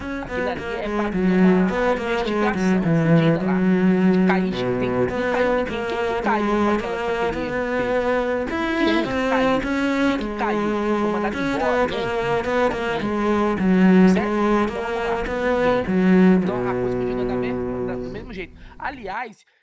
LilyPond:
\new Staff \with { instrumentName = "cello" } { \time 4/4 \tempo 4 = 106 cis'8 b8 ais8 gis8 fis4 b8 ais8 | gis8 fis8 e4 fis2 | b,4 b4 ais4 gis4 | ais4 b2 e'4 |
c'4 cis'4 gis2 | cis'8 b8 ais4 b8 ais8 gis4 | fis4 gis4 ais4 b4 | fis4 b,2. | }